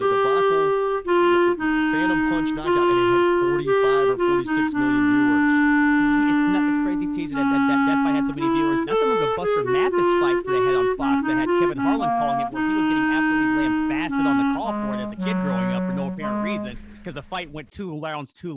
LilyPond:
\new Staff \with { instrumentName = "clarinet" } { \time 4/4 \tempo 4 = 115 g'2 f'4 dis'4~ | dis'4 f'2 g'4 | f'8 dis'8 d'2.~ | d'2 cis'2 |
e'4 a'4 gis'8 fis'8 f'4 | fis'4 cis'8 dis'8 f'8 cis'8 ais4 | dis'2. cis'4 | gis4 fis2 gis4 | }